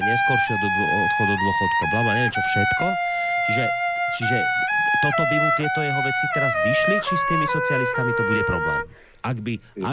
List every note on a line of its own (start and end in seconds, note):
0.00 0.46 G5
0.46 1.38 G#5
1.38 1.82 A#5
1.82 2.29 G#5
2.33 2.79 F#5
2.79 4.20 F5
4.21 4.68 F#5
4.68 5.12 G#5
5.12 5.59 E5
5.62 6.32 F#5
6.32 6.54 E5
6.54 7.01 D#5
7.05 7.48 C#5
7.48 7.93 B4
7.93 8.87 A#4